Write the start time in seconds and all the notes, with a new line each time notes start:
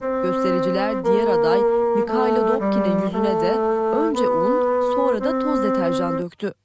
0.00 C4
1.03 A#3
2.06 A3
2.59 G3
3.12 A3
4.13 B3
5.19 C4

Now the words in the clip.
Göstericiler diğer aday Mikhailo Dobkin'in yüzüne de önce un sonra da toz deterjan döktü.